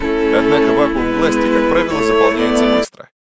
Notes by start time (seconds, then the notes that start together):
0.00 A3 C#4 E4 A4
0.94 G#3 B3 B4
1.89 A3 C#5
2.35 B3 D5